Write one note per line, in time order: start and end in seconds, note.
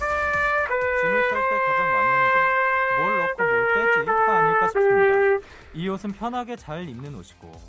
0.00 0.67 D5
0.69 1.34 B4
1.34 3.37 C5
3.38 4.05 A#4
4.06 4.74 A4
4.75 5.42 G4